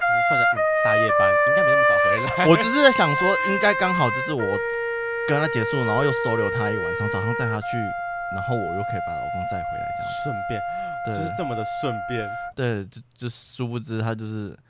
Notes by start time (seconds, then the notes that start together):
0.00 F5
0.56 D#5
1.08 D5
2.17 C5
4.38 A#4
7.60 F5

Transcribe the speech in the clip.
你说算一下，嗯，大夜班应该没那么早回来。我就是在想说，应该刚好就是我跟他结束，然后又收留他一晚上，早上载他去，然后我又可以把老公载回来这样子。顺便，就是这么的顺便。对，就就殊不知他就是。